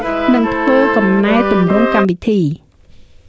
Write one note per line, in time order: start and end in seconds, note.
0.00 0.42 G#3
0.00 1.24 E4
0.00 0.41 B4
0.00 0.43 E5
0.42 1.23 A3
0.42 1.23 A4
0.42 1.24 C5
1.23 1.66 G3
1.23 2.05 G4
1.23 1.64 B4
1.23 1.65 D5
1.65 2.05 C4
1.65 2.05 C5
1.65 2.05 D#5